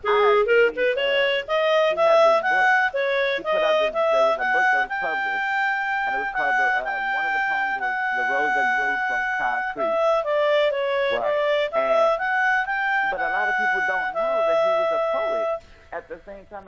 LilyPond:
\new Staff \with { instrumentName = "clarinet" } { \time 4/4 \tempo 4 = 123 gis'4 ais'8 b'8 cis''4 dis''4 | e''4 fis''4 cis''4 dis''4 | e''4 fis''4 g''2~ | g''4 fis''4 g''2 |
fis''1 | e''4 d''4 cis''4 d''4 | e''4 fis''4 g''4 fis''4~ | fis''4 e''2. | }